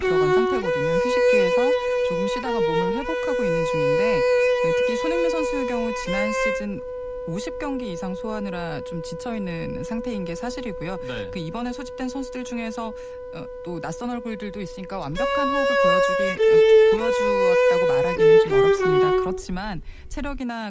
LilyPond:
\new Staff \with { instrumentName = "violin" } { \time 4/4 \tempo 4 = 99 fis'4 b'2. | ais'4 b'2.~ | b'2 c''4 b'4~ | b'1~ |
b'1~ | b'1~ | b'4 cis''2 a'4 | b'2 a'8 g'8 fis'4 | }